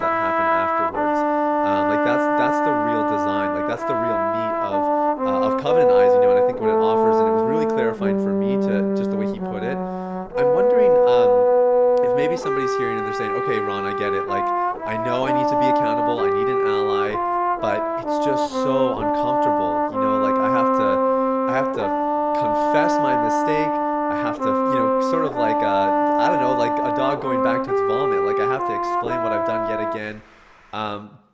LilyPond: \new Staff \with { instrumentName = "trombone" } { \time 4/4 \tempo 4 = 64 e'4 d'2. | e'4 d'8 c'8 b4 a4~ | a8 g4. fis4 b4~ | b4~ b16 g'2 f'8 e'16~ |
e'16 d'4 g'4 f'8 e'8 d'8 c'16~ | c'16 d'4 c'2 d'8.~ | d'2 c'4 d'4~ | d'4 c'8 g'4 f'8 e'4 | }